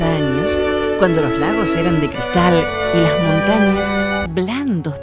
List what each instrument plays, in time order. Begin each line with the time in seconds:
0.00 cello D4, viola F#4, violin A4 D5
1.05 cello C#4, viola E4, violin E5
2.13 cello B3, viola B4, violin D5 F#5
2.66 cello A3
3.22 cello G3, violin G5
3.75 violin F#5